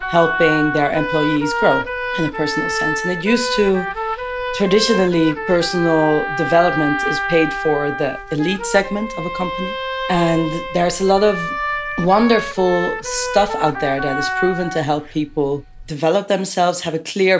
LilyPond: \new Staff \with { instrumentName = "oboe" } { \time 4/4 \tempo 4 = 129 fis'2 b'4 ais'4 | b'4 a'2 b'4 | g'8 a'8 b'4 c''4 b'8 a'8 | g'1~ |
g'2 gis'8 ais'8 c''4~ | c''1 | d''2 cis''4 a'4 | b'4 a'8 g'8 fis'2 | }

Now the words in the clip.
helping their employees grow in a personal sense. And it used to traditionally personal development is paid for the elite segment of a company. And there's a lot of wonderful stuff out there that is proven to help people develop themselves have a clear